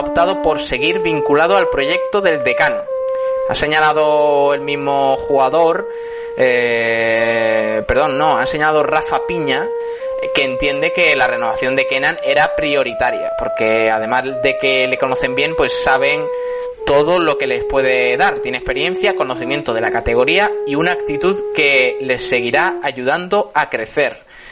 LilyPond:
\new Staff \with { instrumentName = "horn" } { \time 4/4 \tempo 4 = 84 d'4 a'4 b'8 c''8 d''4 | c''4 ais'2.~ | ais'2 d''4 c''4 | ais'2 c''2~ |
c''4 d''4 e''2 | dis''4 b'2~ b'8 a'8 | gis'2 fis'4 e'8 fis'8 | gis'2. fis'8 f'8 | }